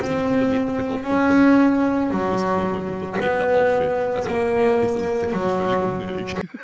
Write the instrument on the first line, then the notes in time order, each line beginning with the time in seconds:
double bass
0.00 C4
1.03 C#4
2.10 F#3
3.19 B3
4.27 A#3
5.32 F#3